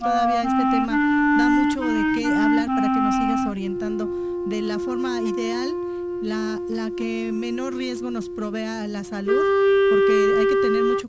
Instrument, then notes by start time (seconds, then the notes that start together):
clarinet
0.00 A#3
0.42 C4
0.89 D4
1.77 D#4
2.21 D4
2.64 C4
3.52 F4
9.26 G4